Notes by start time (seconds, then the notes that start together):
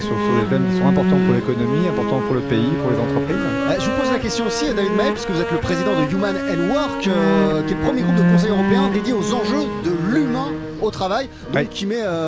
0.00 G#3
0.46 F#3
1.39 G#3
2.35 C#3
3.30 C#4
3.75 C4
4.20 A#3
4.70 G#3
5.16 A#3
5.62 C4
6.09 C#4
7.03 G3
7.51 D#3
7.98 F3
8.45 G3
8.94 G#3
9.84 D#3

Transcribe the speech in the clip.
sur, sur, des thèmes qui sont importants pour l'économie, importants pour le pays, pour les entreprises. je vous pose la question aussi à David Maé, puisque vous êtes le président de Human and Work, qui est le premier groupe de conseil européen dédié aux enjeux de l'humain au travail, donc qui met